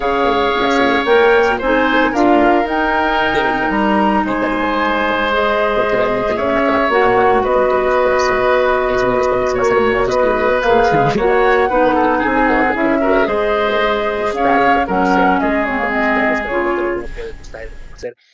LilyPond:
<<
  \new Staff \with { instrumentName = "flute" } { \time 4/4 \tempo 4 = 113 f''2 g''4 gis''4 | f''4 g''2 ais''4 | gis''2 dis''2 | e''4 fis''4 dis''2~ |
dis''2 cis''4 dis''4 | f''4 fis''2 gis''8 fis''8 | e''4 dis''2 f''4 | fis''4 dis''8 cis''8 dis''4 cis''4 | }
  \new Staff \with { instrumentName = "oboe" } { \time 4/4 cis''2. c''4 | ais'1 | c''1 | cis''2 b'2~ |
b'2 cis''4 b'4~ | b'4 cis''4 b'8 a'8 gis'4~ | gis'8 ais'8 c''2 cis''4 | ais'4 gis'2. | }
  \new Staff \with { instrumentName = "clarinet" } { \time 4/4 gis'2 ais'4 dis'4 | f'4 dis'2.~ | dis'2 gis'2~ | gis'4 fis'2.~ |
fis'1 | gis'4 fis'4 dis'2 | e'8 fis'8 gis'2. | cis'4. c'16 ais16 c'4 f'4 | }
  \new Staff \with { instrumentName = "bassoon" } { \time 4/4 cis4 cis'4 ais4 c'4 | d'4 dis'2 g4 | gis1 | cis'4 ais4 b2~ |
b2 ais4 b4 | ais8 gis8 ais4 b4 c'4 | cis'4 gis2 cis'4 | fis4 gis2 cis4 | }
>>